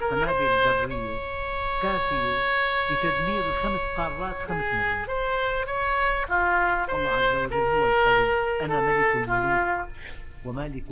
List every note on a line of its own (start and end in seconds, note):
0.00 0.26 A#4
0.26 0.86 C5
0.89 4.48 C#5
4.48 5.07 G#4
5.07 5.66 C5
5.66 6.26 C#5
6.28 6.87 F4
6.87 7.47 C5
7.50 8.68 A#4
8.68 9.27 A4
9.27 9.87 F4